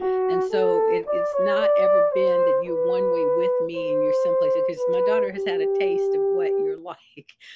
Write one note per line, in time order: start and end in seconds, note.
0.00 0.50 F#4
0.50 1.03 A4
1.06 1.33 D5
1.33 1.59 C#5
1.59 2.11 D5
2.11 2.64 C5
2.66 3.72 B4
3.73 4.76 C5
4.76 5.29 B4
5.33 6.78 G4